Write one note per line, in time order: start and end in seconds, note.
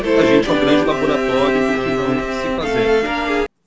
0.00 0.43 A3
0.00 0.45 E4
0.00 0.44 A4
0.00 0.43 C5
0.43 0.86 B3
0.43 0.88 D4
0.43 2.60 G4
0.43 0.86 D5
0.86 1.72 C4
0.86 3.01 C4
0.86 2.61 E5
1.76 2.19 C3
2.19 2.61 C4
2.61 3.04 A3
2.61 3.05 A4
2.61 3.46 F5
3.01 3.46 A#3
3.01 3.44 D4
3.01 3.26 A#4
3.27 3.46 G#4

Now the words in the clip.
A gente é um grande laboratório do que não se fazer.